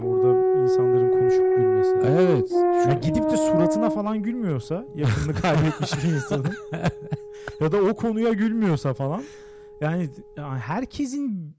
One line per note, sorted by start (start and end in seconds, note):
0.00 2.50 F#4
2.50 3.00 F4
3.01 4.01 D#4
4.01 11.00 G#4